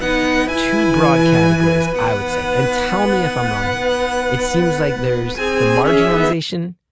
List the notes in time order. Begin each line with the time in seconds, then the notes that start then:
0.00 B3 D#4 B4 F#5
0.46 E4 G#5
0.95 E3
1.92 B3 D#4 F#5
5.35 C4 G#4 G#5
5.81 C#4 E5
6.07 B3 D#4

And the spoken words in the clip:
two broad categories, I would say. And tell me if I'm wrong here. It seems like there's the marginalization